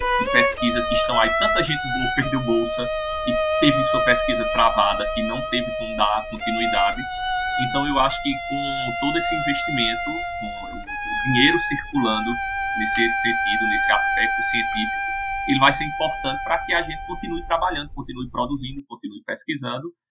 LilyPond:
\new Staff \with { instrumentName = "violin" } { \time 4/4 \tempo 4 = 108 b'8 cis''8 dis''4 e''4 fis''4 | dis''1~ | dis''2.~ dis''8 f''8~ | f''8 fis''2 f''4.~ |
f''2.~ f''8 gis''8~ | gis''4. g''2~ g''8~ | g''1~ | g''1 | }